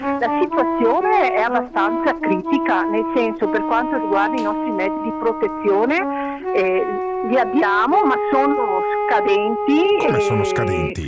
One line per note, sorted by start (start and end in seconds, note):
0.00 0.21 C#4
0.23 0.48 D4
0.48 0.96 E4
0.96 1.44 F#4
1.44 1.68 B3
1.70 2.18 E4
2.18 2.41 D#4
2.41 3.38 E4
3.38 5.92 D#4
5.93 6.40 C#4
6.40 7.85 F#4
7.88 10.90 G#4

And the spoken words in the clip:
La situazione è abbastanza critica, nel senso per quanto riguarda i nostri mezzi di protezione, eh, li abbiamo ma sono scadenti. Come e sono scadenti?